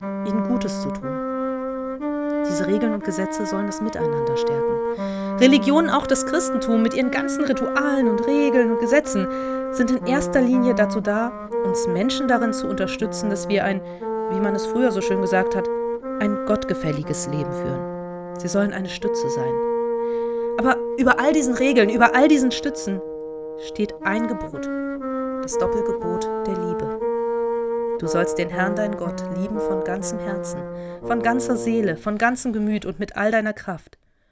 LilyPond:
\new Staff \with { instrumentName = "bassoon" } { \time 4/4 \tempo 4 = 60 g4 c'4 d'4 dis'4 | ais4 g4 c'4 cis'8 c'8 | ais4 c'4 f8 g8 gis8 ais8 | c'4 f4 a4 ais4 |
c'4 f2 ais4~ | ais4 dis2. | dis'8 cis'8 c'8 ais8 a4 ais4 | dis8 f8 fis8 dis8 f4 ais,4 | }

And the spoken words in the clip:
ihnen Gutes zu tun. Diese Regeln und Gesetze sollen das Miteinander stärken. Religion, auch das Christentum mit ihren ganzen Ritualen und Regeln und Gesetzen, sind in erster Linie dazu da, uns Menschen darin zu unterstützen, dass wir ein, wie man es früher so schön gesagt hat, ein gottgefälliges Leben führen. Sie sollen eine Stütze sein. Aber über all diesen Regeln, über all diesen Stützen steht ein Gebot, das Doppelgebot der Liebe. Du sollst den Herrn dein Gott lieben von ganzem Herzen, von ganzer Seele, von ganzem Gemüt und mit all deiner Kraft